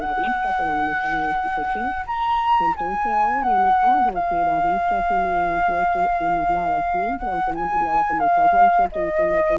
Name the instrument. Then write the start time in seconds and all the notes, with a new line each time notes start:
flute
0.00 F#5
2.06 A#5
2.76 G#5
3.42 F#5
4.14 F5
7.18 F#5
7.54 G#5
8.19 F5
8.92 D#5